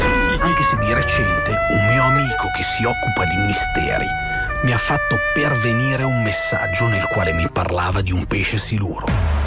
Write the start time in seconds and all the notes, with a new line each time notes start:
0.00 B4
0.38 C#5
0.76 D5
1.50 E5
2.24 F#5
4.48 D5
6.00 E5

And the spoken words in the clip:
Anche se di recente un mio amico che si occupa di misteri mi ha fatto pervenire un messaggio nel quale mi parlava di un pesce siluro.